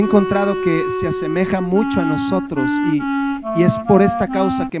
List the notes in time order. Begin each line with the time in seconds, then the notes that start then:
0.00 F#4
1.71 C#4
2.53 D4
2.95 C#4
3.41 A3
3.84 A#3
4.26 C4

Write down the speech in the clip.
encontrado que se asemeja mucho a nosotros y, y es por esta causa que